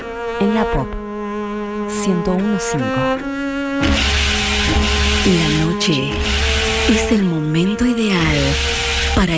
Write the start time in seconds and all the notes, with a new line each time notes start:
0.00 A#3
0.79 G#3
2.40 A#3
2.79 C4
3.20 C#4
4.01 G#3
6.39 A3
7.20 A#3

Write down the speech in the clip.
en la Pop 1015. La noche es el momento ideal para